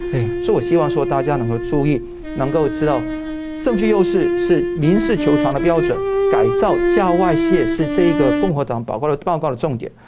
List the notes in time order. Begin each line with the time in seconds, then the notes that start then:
0.00 F4
2.22 D#4
3.69 F4
4.83 E4
5.16 D4
5.57 E4
5.75 F4
5.92 G4
6.67 F4
7.04 E4
7.79 D4